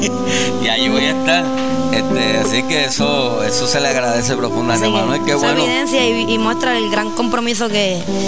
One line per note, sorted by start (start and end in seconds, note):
0.00 0.72 B3
0.72 2.94 C4
2.95 4.43 B3
4.44 7.37 E4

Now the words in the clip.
y allí voy a estar. Este, así que eso, eso se le agradece profundamente, que Manuel, qué bueno. evidencia y, y muestra el gran compromiso que,